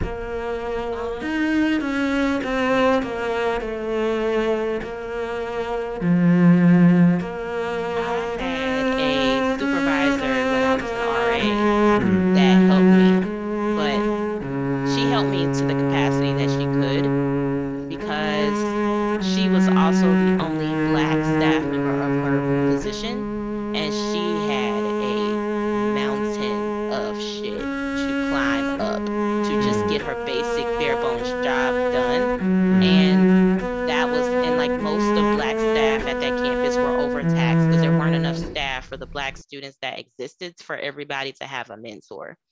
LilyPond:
\new Staff \with { instrumentName = "cello" } { \time 4/4 \tempo 4 = 50 ais4 dis'8 cis'8 c'8 ais8 a4 | ais4 f4 ais4 c'4 | cis'8 c'8 ais8 gis8 fis4 gis4 | cis2. gis4 |
fis4 dis4 cis4 gis4~ | gis2. cis'4 | gis4 ais4 b4 fis4 | b4 gis8 a8 b4 e4 | }